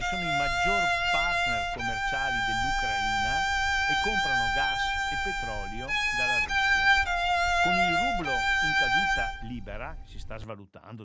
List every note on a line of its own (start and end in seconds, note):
0.00 1.76 F5
1.78 5.87 G5
5.87 6.46 G#5
6.49 7.05 G5
7.05 8.23 F5
8.24 9.42 G5